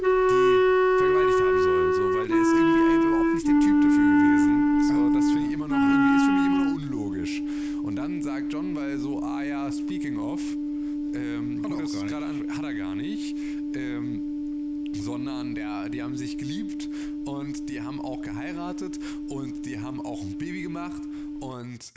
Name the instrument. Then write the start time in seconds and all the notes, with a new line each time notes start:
clarinet
0.00 F#4
2.28 E4
3.41 D4
5.67 C#4
6.81 D4